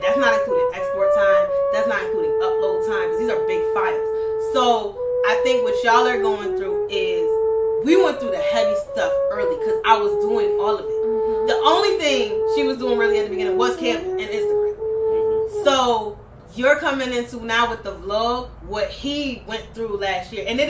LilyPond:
\new Staff \with { instrumentName = "horn" } { \time 4/4 \tempo 4 = 122 cis''4 b'8 cis''8 d''4 cis''4 | a'1~ | a'2 b'2 | a'8 g'8 fis'8 gis'8 a'2 |
b'8 cis''8 d''4 cis''4 b'8 a'8 | gis'2 a'2~ | a'8 gis'8 a'4 gis'4 fis'4 | e'8 fis'8 gis'4 a'4. gis'16 fis'16 | }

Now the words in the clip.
That's not including export time. That's not including upload time because these are big files. So I think what y'all are going through is we went through the heavy stuff early because I was doing all of it. Mhm. The only thing she was doing really at the beginning was Canva and Instagram. Mhm. So you're coming into now with the vlog what he went through last year, and it